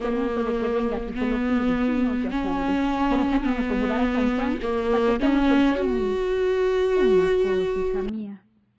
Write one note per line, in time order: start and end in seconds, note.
0.00 1.15 A#3
1.15 2.30 B3
2.30 3.44 C#4
3.44 4.59 B3
4.62 5.19 A#3
5.19 5.75 C#4
5.75 8.06 F#4